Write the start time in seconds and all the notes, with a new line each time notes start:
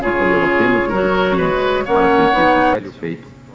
0.00 C#3 F4 G#4 C#5
0.89 F#3 F#4 A#4
1.37 G#3 B4
1.85 A#3 C#4 C#5 F#5
2.32 B3 D#4